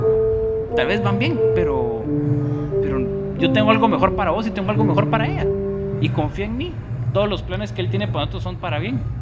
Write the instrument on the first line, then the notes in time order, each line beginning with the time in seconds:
tuba
0.00 A3
0.70 A#3
1.35 A3
2.03 D3
2.69 G3
3.37 C4
4.05 F#3
4.73 D3
5.39 G3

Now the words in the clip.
tal vez van bien, pero, pero yo tengo algo mejor para vos y tengo algo mejor para ella. Y confía en mí. Todos los planes que Él tiene para nosotros son para bien.